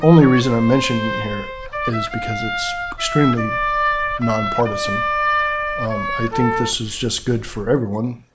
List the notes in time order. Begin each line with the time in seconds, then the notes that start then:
0.00 D#5
0.21 C#5
0.42 C5
1.72 D5
1.91 E5
2.09 F5
2.97 E5
3.37 D5
4.20 E5
4.64 D5
5.88 C#5
6.31 A4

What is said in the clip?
only reason I'm mentioning it here is because it's extremely nonpartisan. Um, I think this is just good for everyone.